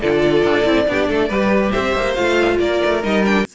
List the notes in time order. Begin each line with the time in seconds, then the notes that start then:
0.00 D3 F4 A4 D5
0.43 D4
0.64 C4 E4
0.87 B3 D4 G4
1.08 A3 A4
1.28 G3 G4 B4
1.71 C4 C5 E5
1.95 A#3
2.14 A3 F4 F5
2.59 A#3 A#4 D5
2.84 A3
3.02 G3 D#4 D#5
3.25 D4 G5